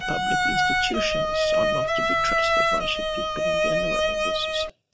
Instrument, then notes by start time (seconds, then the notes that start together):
violin
0.00 F#5
0.93 D#5
1.87 E5
2.80 D#5